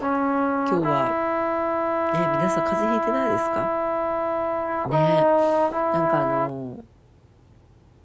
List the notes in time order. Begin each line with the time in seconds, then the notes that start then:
0.00 C#4
0.83 E4
4.91 D#4
5.71 E4